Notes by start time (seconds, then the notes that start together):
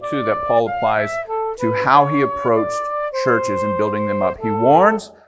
0.00 D5
0.65 F5
0.95 E5
1.25 A4
1.57 B4
1.90 C#5
2.53 D5
3.11 C5
4.37 A4